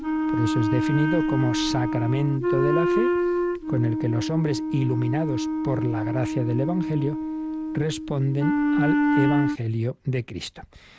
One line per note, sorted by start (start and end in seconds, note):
0.00 2.39 D#4
2.39 3.58 F4
3.58 8.37 D#4
8.37 9.56 D4